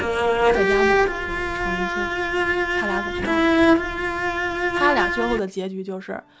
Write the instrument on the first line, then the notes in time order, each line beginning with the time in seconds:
cello
0.00 A#3
0.54 G4
1.07 F4
3.25 E4
3.76 F4